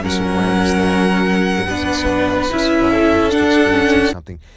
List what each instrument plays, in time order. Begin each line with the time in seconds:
0.00 cello F#3, viola C#4, violin A#4 F#5
1.66 cello B3, viola D4, violin B4
2.50 cello C#4, viola E4, violin E5
2.90 violin A4
3.30 viola D4, cello D4, violin F#5
3.70 viola C#4